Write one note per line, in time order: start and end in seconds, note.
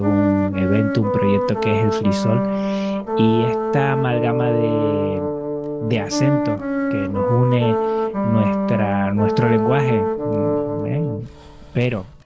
0.00 0.51 D4
0.51 1.01 C#4
1.01 1.52 B3
1.53 2.02 A3
2.02 3.03 G3
3.05 4.07 A3
4.07 6.09 D3
6.09 6.58 D4
6.58 7.09 C#4
7.13 7.58 B3
7.58 8.09 A3
8.13 9.14 G3
9.16 10.16 A3
10.16 11.18 D3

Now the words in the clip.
un evento, un proyecto que es el Flisol. Y esta amalgama de, de acentos que nos une nuestra, nuestro lenguaje, ¿eh? pero